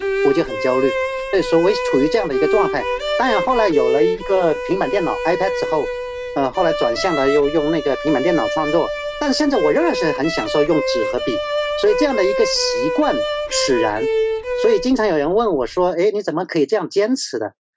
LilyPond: \new Staff \with { instrumentName = "violin" } { \time 4/4 \tempo 4 = 129 g'4 c''2 b'4~ | b'4 g'4 b'8 d''8 c''8 b'8 | a'4 b'2.~ | b'2 d''4 e''4 |
d''1~ | d''8 c''8 b'4 e''8 d''8 c''4 | d''4. b'8 c''4 b'4 | d''4 c''8 b'8 a'4 b'4 | }